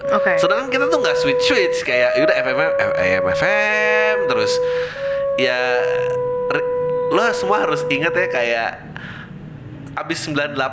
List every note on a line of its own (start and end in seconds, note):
0.00 0.61 C#5
0.64 1.86 B4
1.86 2.45 D#5
2.45 3.68 C#5
3.68 4.91 B4
4.92 5.54 C#5
5.55 8.61 B4